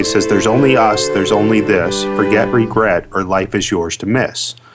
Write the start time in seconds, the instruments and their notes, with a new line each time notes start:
0.00 cello A3, viola E4, violin A4 C5
0.46 violin B4
0.92 cello D3, viola F#4, violin A4
1.82 cello G3, viola D4, violin G4 B4